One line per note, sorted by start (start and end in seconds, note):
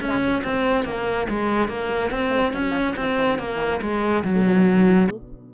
0.00 0.42 C#4
0.43 0.84 C4
0.84 1.26 A#3
1.29 1.68 G#3
1.68 2.10 A#3
2.11 2.52 C4
2.52 2.95 C#4
2.96 3.38 C4
3.38 3.80 A#3
3.81 4.23 G#3
4.23 5.08 F#3